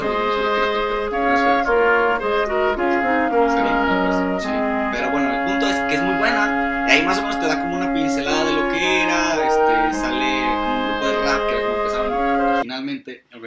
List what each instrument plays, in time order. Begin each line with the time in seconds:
0.00 bassoon G#3, clarinet G#4, oboe C5, flute D#5
1.10 bassoon C#4, oboe C#5, flute F5
1.64 bassoon A#3, oboe F4, clarinet A#4, flute C#5
2.19 bassoon G#3, clarinet G#4, oboe C5, flute D#5
2.46 clarinet F#4, oboe A#4
2.74 bassoon C#4, clarinet F4, oboe G#4, flute F5
3.01 bassoon C4, clarinet D#4
3.29 bassoon A#3, clarinet C#4, oboe A#4
3.58 bassoon G#3
3.85 bassoon F#3, flute D#5
4.39 bassoon G#3, clarinet C4, oboe G#4
4.96 bassoon C#3, clarinet C#4, flute F5
7.70 bassoon C#4
8.25 clarinet F4, oboe C#5, flute G#5
8.80 bassoon D#4, clarinet D#4, oboe C5
9.32 bassoon D#3, oboe A#4
9.38 flute G5
9.91 bassoon G#3, oboe C5, flute G#5
11.00 clarinet G#4, flute D#5
12.08 bassoon C#4, oboe C#5, flute F5
12.37 oboe C5